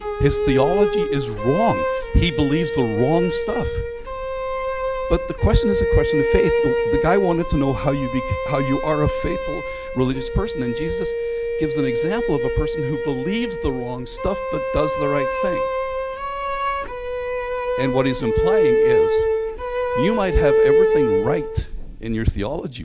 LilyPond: \new Staff \with { instrumentName = "viola" } { \time 4/4 \tempo 4 = 89 gis'2 c''4 ais'4~ | ais'2 c''2 | ais'2. c''4~ | c''2. ais'4~ |
ais'1~ | ais'4 c''2. | cis''4 b'2 a'4~ | a'4 b'4 a'2 | }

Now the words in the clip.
His theology is wrong. He believes the wrong stuff. But the question is a question of faith. The, the guy wanted to know how you, be, how you are a faithful religious person. And Jesus gives an example of a person who believes the wrong stuff but does the right thing. And what he's implying is you might have everything right in your theology